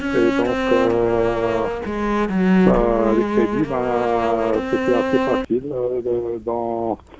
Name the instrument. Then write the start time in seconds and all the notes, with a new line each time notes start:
cello
0.00 C#4
0.45 C4
0.90 A#3
1.85 G#3
2.29 F#3
2.76 G#3
3.64 A#3
4.54 C4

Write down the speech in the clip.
Et donc... Euh, euh, les crédits, ben, c'était assez facile, euh, dans,